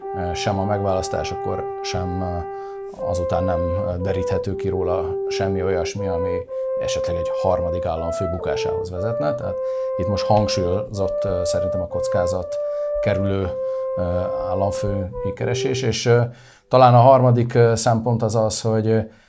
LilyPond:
\new Staff \with { instrumentName = "horn" } { \time 4/4 \tempo 4 = 121 g'1~ | g'2 c''2 | b'4 g'2. | b'4 c''2. |
e''4 a'4 d''4 c''4~ | c''2 d''2 | c''4 d''2 c''4~ | c''2~ c''8 b'8 g'4 | }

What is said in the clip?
sem a megválasztásakor, sem azután nem deríthető ki róla semmi olyasmi, ami esetleg egy harmadik államfő bukásához vezetne. Tehát itt most hangsúlyozott szerintem a kockázat kerülő államfői keresés, és talán a harmadik szempont az az, hogy